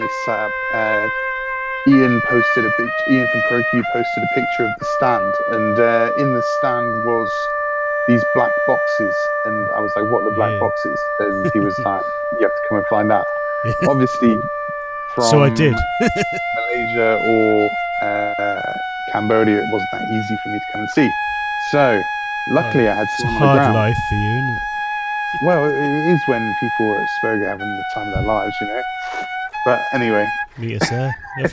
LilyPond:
\new Staff \with { instrumentName = "trumpet" } { \time 4/4 \tempo 4 = 63 c''2 d''4 dis''4 | f''4 d''2.~ | d''1~ | d''1~ |
d''8 f''2. fis''8~ | fis''2 gis''2~ | gis''1~ | gis''4 fis''2 gis''4 | }